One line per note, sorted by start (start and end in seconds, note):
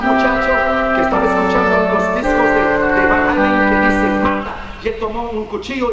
0.00 1.11 C4
0.00 1.67 C4
0.00 1.11 G4
0.00 1.12 E5
1.11 2.21 F#3
1.11 2.22 A4
1.11 2.23 D5
1.67 2.22 A3
2.21 3.32 D3
2.21 4.45 D4
2.21 2.78 G4
2.21 3.33 C5
2.81 3.35 F#4
3.33 4.46 G3
3.33 4.46 G4
3.33 4.44 B4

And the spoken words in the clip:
un muchacho que estaba escuchando los discos de, de Van Halen que dice, mata. Y él tomó un cuchillo